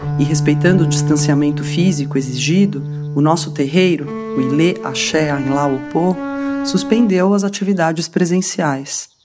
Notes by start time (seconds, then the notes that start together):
0.00 D3
4.06 A3
5.11 D4
6.11 C#4